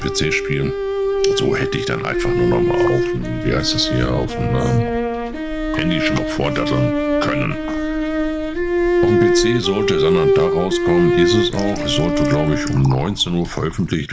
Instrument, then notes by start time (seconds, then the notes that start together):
viola
0.00 G4
2.10 F4
3.22 D#4
4.28 A#3
5.33 D#4
6.41 D4
7.49 D#4
8.55 F4
9.62 G4
10.69 F4
11.53 D#4
11.76 D4